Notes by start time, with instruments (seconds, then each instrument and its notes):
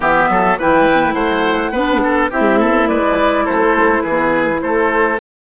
0.00 bassoon E3, clarinet B3, oboe G4, flute E5
0.28 bassoon F#3, oboe A4
0.58 bassoon E3, clarinet E4, oboe B4, flute G5
1.13 bassoon A3, oboe C5, flute F#5
1.71 bassoon B3, clarinet D4, oboe B4
2.03 oboe A4
2.30 bassoon C4, clarinet E4, oboe G4, flute E5
2.59 oboe A4
2.88 bassoon G#3, oboe B4, flute D5
3.44 bassoon A3, oboe A4, flute C5
4.01 bassoon E3, oboe G#4, flute B4
4.61 bassoon A3, oboe A4, flute C5